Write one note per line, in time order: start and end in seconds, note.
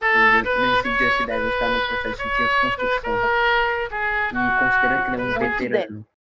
0.01 0.44 A4
0.44 0.83 B4
0.83 1.27 C#5
1.30 2.16 B4
2.18 2.77 C#5
2.77 2.99 B4
3.03 3.89 A#4
3.91 4.33 G#4
4.33 5.17 F#4
5.17 5.39 B4
5.39 5.61 G#4